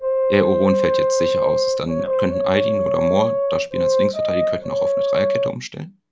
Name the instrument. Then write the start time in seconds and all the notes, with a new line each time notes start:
horn
0.00 C5
1.87 C#5
2.07 C5
2.29 C#5
3.70 C5
4.13 D#5
4.62 C#5